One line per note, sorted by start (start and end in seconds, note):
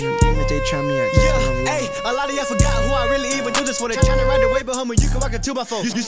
0.00 0.34 A#4
0.34 1.75 C5
1.76 3.88 C#5
3.93 4.62 C5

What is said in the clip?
And demons, they try me out just Yeah, when I'm low. hey, a lot of y'all forgot who I really even do this for. They tryna ride the wave, but homie, you can rock a 2 by 4 Used